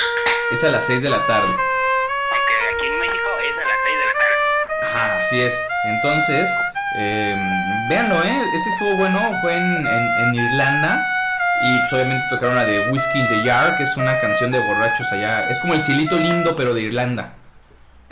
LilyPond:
\new Staff \with { instrumentName = "trumpet" } { \time 4/4 \tempo 4 = 116 ais'2 cis''4 c''4 | cis''4 ais'2 c''4 | d''4 dis''2 f''4~ | f''4 g''2. |
ais''4 gis''4 fis''4 f''4 | gis''4 fis''4 f''4 fis''4 | dis''4 e''4 fis''4 dis''4 | gis''4 fis''2 e''4 | }